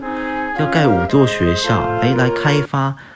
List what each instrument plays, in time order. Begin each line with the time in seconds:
0.00 bassoon C4, clarinet D#4, oboe G#4, flute G#5
0.52 bassoon C#4, clarinet F4, flute F5
0.81 clarinet G4, oboe A#4
1.08 bassoon G#3, clarinet G#4, oboe C5, flute D#5
1.61 bassoon A3, clarinet F4, flute F5
2.11 bassoon A#3, oboe A#4, flute C#5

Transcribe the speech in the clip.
要盖五座学校，诶，来开发，